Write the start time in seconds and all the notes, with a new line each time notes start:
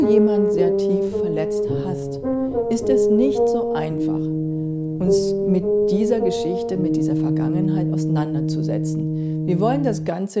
0.01 G#3
0.56 G3
1.11 G#3
1.68 C#3
2.23 C4
2.53 A#3
2.81 G#3
3.34 A#3
3.90 D#3
5.05 G3
5.61 G#3
6.19 A#3
6.74 D#3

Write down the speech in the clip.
jemand sehr tief verletzt hast, ist es nicht so einfach, uns mit dieser Geschichte, mit dieser Vergangenheit auseinanderzusetzen. Wir wollen das Ganze